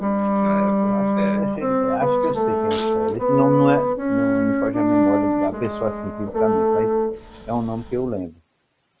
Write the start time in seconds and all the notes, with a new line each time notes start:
0.00 G3
1.60 C4
1.98 B3
2.34 A3
3.18 B3
3.96 C#4
4.72 D4
5.51 G#3
6.33 A3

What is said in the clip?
na época. Acho, é. achei, acho, que eu sei quem é o Célio. Esse nome não, é, não me foge à memória da pessoa assim fisicamente, mas é um nome que eu lembro.